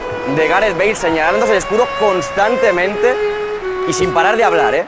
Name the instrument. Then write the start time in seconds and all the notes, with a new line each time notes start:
violin
0.00 B4
0.97 A#4
1.23 C5
1.61 C#5
2.41 C5
2.82 G#4
3.61 F#4
4.39 G#4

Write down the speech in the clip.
de Gareth Bale señalándose el escudo constantemente y sin parar de hablar, ¿eh?